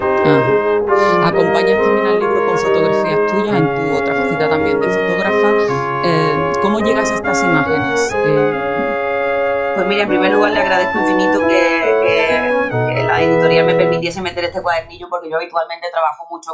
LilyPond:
<<
  \new Staff \with { instrumentName = "trumpet" } { \time 4/4 \tempo 4 = 137 c''2 d''4 dis''4~ | dis''4 cis''2 c''4 | f''2. dis''4~ | dis''4 cis''2~ cis''8 dis''8~ |
dis''8 f''4 fis''4 gis''8 fis''8 f''8~ | f''2. fis''8 gis''8 | a''2 gis''4 fis''8 gis''16 a''16 | gis''4 fis''8 e''2~ e''8 | }
  \new Staff \with { instrumentName = "horn" } { \time 4/4 g'4 gis'2 ais'4~ | ais'8 gis'8 ais'2 gis'4~ | gis'2 ais'2 | gis'1~ |
gis'4. ais'4 c''4 cis''8~ | cis''2. b'4 | cis''4 b'2 cis''4 | b'4 a'8 gis'2~ gis'8 | }
  \new Staff \with { instrumentName = "trombone" } { \time 4/4 dis'2 f'4 ais4 | c'4 f'4 dis'2 | cis'1 | c'4 f'2~ f'8 c'8~ |
c'8 cis'2 gis'4.~ | gis'2. fis'4 | e'4 fis'4 e'2~ | e'8 cis'8 dis'4 b2 | }
  \new Staff \with { instrumentName = "tuba" } { \time 4/4 c'8 ais8 gis4 g8 f8 g4 | gis2 g4 gis4 | cis4 cis'8 c'8 ais8 gis8 fis4 | gis4 cis4. cis'4 c'8 |
gis8 cis'8 c'8 ais4 gis4 cis'8~ | cis'2. d'4 | cis'4 dis'4 e'4 a4 | b4 b,4 e2 | }
>>